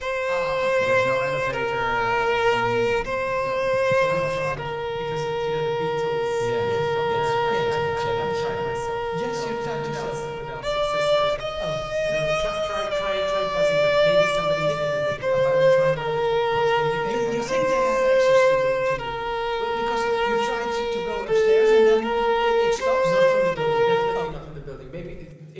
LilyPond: \new Staff \with { instrumentName = "violin" } { \time 4/4 \tempo 4 = 79 c''2 ais'2 | c''2 ais'2~ | ais'1~ | ais'2 d''4 dis''4~ |
dis''4 d''2. | c''4 ais'2 c''4~ | c''4 ais'2. | a'4 ais'4 c''4 ais'4 | }